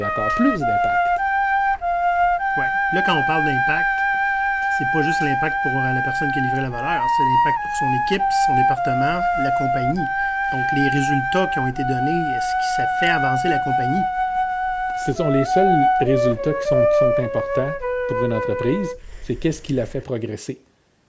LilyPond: \new Staff \with { instrumentName = "flute" } { \time 4/4 \tempo 4 = 101 dis''4 f''4 g''4 f''4 | g''1~ | g''2.~ g''16 gis''8 ais''16~ | ais''8. gis''4 g''4 f''4~ f''16~ |
f''8. g''2. fis''16~ | fis''1~ | fis''4. e''8 fis''4 d''8 cis''8 | d''4 cis''4 b'2 | }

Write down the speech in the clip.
ait encore plus d'impact. Oui. Là, quand on parle d'impact, c'est pas juste l'impact pour la personne qui a livré la valeur, c'est l'impact pour son équipe, son département, la compagnie. Donc, les résultats qui ont été donnés, est-ce que ça fait avancer la compagnie? Ce sont les seuls résultats qui sont, importants pour une entreprise, c'est qu'est-ce qui la fait progresser.